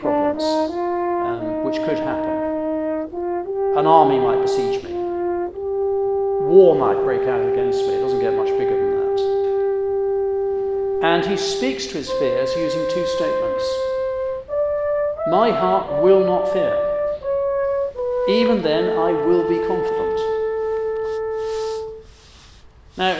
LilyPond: \new Staff \with { instrumentName = "horn" } { \time 4/4 \tempo 4 = 87 d'8 dis'8 f'4 dis'2~ | dis'8 f'8 g'2 f'4 | g'1~ | g'1~ |
g'4. c''2~ c''8~ | c''4 d''4 e''4 d''4~ | d''4 cis''4 b'4 a'4~ | a'1 | }